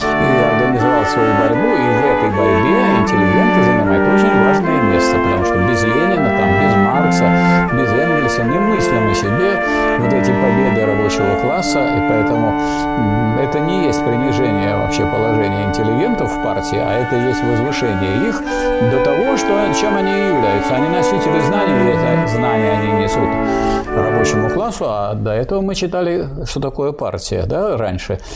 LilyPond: <<
  \new Staff \with { instrumentName = "trumpet" } { \time 4/4 \tempo 4 = 78 d''4 a'4 b'4 cis''4 | d''4 ais'4 c''4 d''4 | e''4 f''4 d''4 c''4 | d''4 e''4. f''4. |
fis''1~ | fis''1 | g''2 fis''2 | e''2. d''4 | }
  \new Staff \with { instrumentName = "flute" } { \time 4/4 fis'2 gis'4 a'4~ | a'4 g'4 f'2 | g'4 a'4 f'2~ | f'4 ais'4 a'2~ |
a'1~ | a'1 | b'4 a'2 b'4~ | b'4 a'4. g'8 fis'4 | }
  \new Staff \with { instrumentName = "saxophone" } { \time 4/4 a4 d'2 e'4 | d'2 c'4 ais4~ | ais4 c'4 ais4 f4 | ais8 d'4. cis'4 d'4~ |
d'1~ | d'1~ | d'4 e'4 d'2~ | d'2 cis'4 a4 | }
  \new Staff \with { instrumentName = "cello" } { \time 4/4 d4 d'8 cis'8 b4 a8 g8 | fis4 g4 a4 ais4 | g4 f4 ais4 a4 | ais8 a8 g4 a4 d4~ |
d1~ | d2 d'4 cis'4 | b4 cis'4 d'8 cis'8 b8 a8 | g8 e8 a4 a,4 d4 | }
>>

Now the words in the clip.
и организовал свою борьбу, и в этой борьбе интеллигенты занимают очень важное место, потому что без Ленина, там, без Маркса, без Энгельса немыслимы себе вот эти победы рабочего класса, и поэтому это не есть принижение вообще положения интеллигентов в партии, а это есть возвышение их до того, что, чем они и являются. Они носители знаний, и это знания они несут рабочему классу, а до этого мы читали, что такое партия да, раньше.